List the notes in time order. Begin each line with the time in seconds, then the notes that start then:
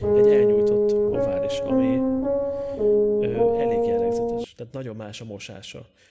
0.02 G#3
1.13 C#4
1.68 C4
2.22 C#4
2.77 G#3
3.34 A#3